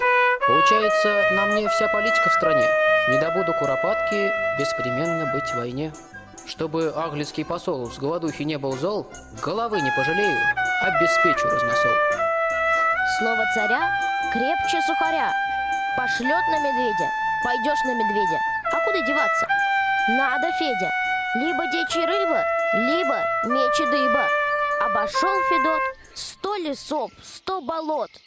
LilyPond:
\new Staff \with { instrumentName = "trumpet" } { \time 4/4 \tempo 4 = 74 b'8 cis''8 dis''4 e''4 dis''4 | e''2. fis''4~ | fis''1 | gis''4 fis''8 e''8 d''4 e''4 |
fis''4 g''2. | a''2. e''4 | g''4 fis''2 e''4~ | e''4 d''2 c''4 | }